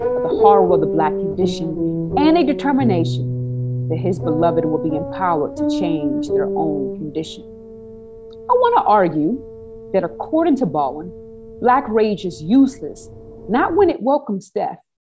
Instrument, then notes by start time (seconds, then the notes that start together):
tuba
0.00 B3
0.37 A3
0.67 G3
1.40 F#3
1.75 E3
2.11 F#3
2.79 B2
4.22 B3
4.88 C#4
5.57 D4
6.28 G3
6.98 A3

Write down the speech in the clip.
of the horror of the Black condition, and a determination that his beloved will be empowered to change their own condition. I want to argue that according to Baldwin, Black rage is useless, not when it welcomes death,